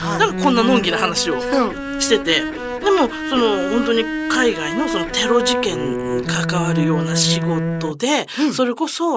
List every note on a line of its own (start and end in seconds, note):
0.00 0.28 E3
0.28 0.55 F#3
0.55 0.83 G3
0.85 1.13 A3
1.13 1.69 B3
1.72 2.25 C#4
2.25 2.53 D#4
2.55 2.81 B3
2.81 3.09 E4
3.09 3.37 D#4
3.39 3.94 C#4
3.94 4.50 D#4
4.51 5.08 E4
5.09 5.66 B3
5.66 6.23 B2
6.24 7.92 E3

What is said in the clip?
はいだからこんなのんきな話をうんしてて、でも、その、本当に海外のそのテロ事件に関わるような仕事で、それこそ